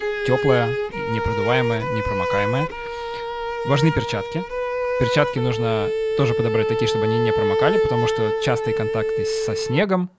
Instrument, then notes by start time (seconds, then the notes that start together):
violin
0.00 G#4
0.91 A#4
1.79 B4
2.70 A#4
4.49 B4
5.36 A4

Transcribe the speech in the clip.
теплая, непродуваемая, непромокаемая. Важны перчатки. Перчатки нужно тоже подобрать такие, чтобы они не промокали, потому что частые контакты со снегом